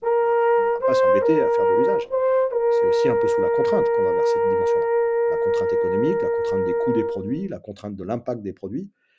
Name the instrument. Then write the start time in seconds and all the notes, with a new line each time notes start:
horn
0.02 A#4
0.81 C5
1.21 A#4
2.10 C5
2.51 A#4